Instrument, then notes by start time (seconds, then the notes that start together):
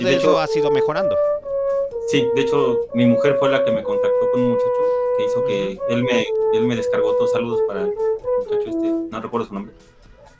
horn
0.00 C#5
0.45 A4
0.93 D5
1.42 C#5
1.92 A#4
2.89 C#5
3.83 B4
5.77 C#5
6.01 B4
6.25 A4
6.74 B4
7.48 A4
7.74 G#4
7.95 A4
8.23 B4
8.46 G#4
8.66 E4